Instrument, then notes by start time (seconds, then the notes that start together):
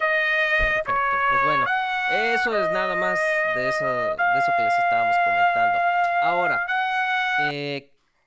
trumpet
0.00 D#5
0.86 C#5
1.65 F#5
2.52 D#5
4.17 F5
6.67 F#5